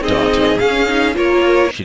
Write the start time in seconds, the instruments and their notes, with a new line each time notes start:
0.00 cello C4, viola D#4, violin G#4 D#5
0.58 viola C#4, cello C#4, violin F5
0.88 viola D#4
1.13 cello A#3, viola F4, violin A#4 C#5